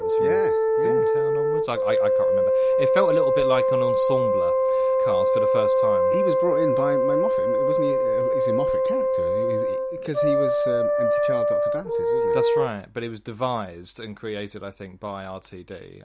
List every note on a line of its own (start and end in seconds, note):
0.00 1.69 A4
1.73 10.13 C5
10.13 11.82 D5
11.85 12.69 A#4